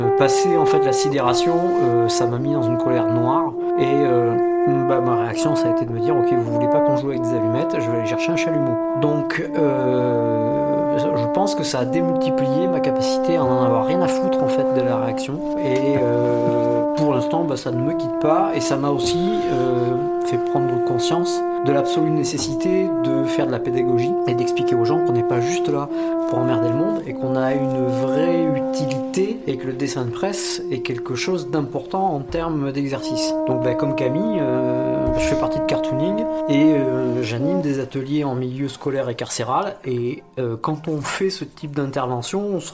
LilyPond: \new Staff \with { instrumentName = "horn" } { \time 4/4 \tempo 4 = 51 g'4 f'4 e'4 f'4~ | f'8 e'8 f'8 d'8 e'2 | d'2 c'2~ | c'4 d'2 e'4 |
f'2. e'4 | f'2 e'4 c'4~ | c'4 f'2. | dis'2.~ dis'8. cis'16 | }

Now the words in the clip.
Passer en fait la sidération, ça m'a mis dans une colère noire et bah, ma réaction, ça a été de me dire, ok, vous voulez pas qu'on joue avec des allumettes, je vais aller chercher un chalumeau. Donc, euh, je pense que ça a démultiplié ma capacité à en avoir rien à foutre en fait de la réaction. Et euh, pour l'instant, bah, ça ne me quitte pas, et ça m'a aussi euh, fait prendre conscience de l'absolue nécessité de faire de la pédagogie et d'expliquer aux gens qu'on n'est pas juste là pour emmerder le monde et qu'on a une vraie utilité et que le dessin de presse est quelque chose d'important en termes d'exercice. Donc bah, comme Camille, euh, je fais partie de cartooning et euh, j'anime des ateliers en milieu scolaire et carcéral et euh, quand on fait ce type d'intervention, on se